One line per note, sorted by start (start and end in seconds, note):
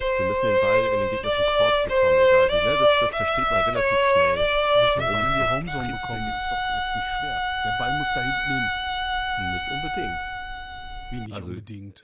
0.00 1.23 C5
1.23 1.86 D5
1.89 2.49 C5
2.49 3.11 D5
3.12 3.75 E5
3.75 4.36 C#5
4.36 4.99 D5
4.99 5.61 E5
5.66 11.26 F#5